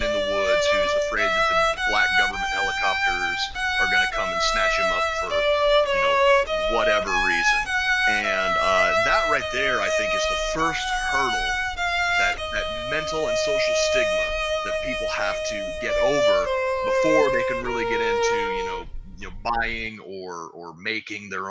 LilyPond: \new Staff \with { instrumentName = "violin" } { \time 4/4 \tempo 4 = 102 d''2 e''4 fis''4 | g''2 fis''4 e''4~ | e''4 d''4 cis''4 dis''4 | gis''4 fis''4 e''2 |
dis''2 fis''2 | f''4 dis''2.~ | dis''2. d''4 | c''2 ais'2 | }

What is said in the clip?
in the woods who's afraid that the black government helicopters are going to come and snatch him up for you know whatever reason. And uh, that right there, I think, is the first hurdle that that mental and social stigma that people have to get over before they can really get into you know you know buying or or making their